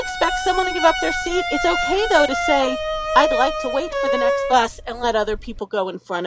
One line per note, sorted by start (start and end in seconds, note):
0.00 1.30 F#5
1.30 1.95 F5
1.97 2.29 F#5
2.29 2.61 F5
2.61 3.91 D#5
3.91 4.56 C#5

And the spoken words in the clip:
expect someone to give up their seat. It's okay, though, to say, I'd like to wait for the next bus and let other people go in front